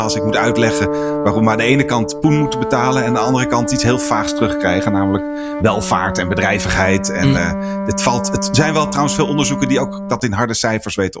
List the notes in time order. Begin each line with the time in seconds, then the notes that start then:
0.00 D3
2.23 A3
3.38 D4
5.64 F#3
6.79 G3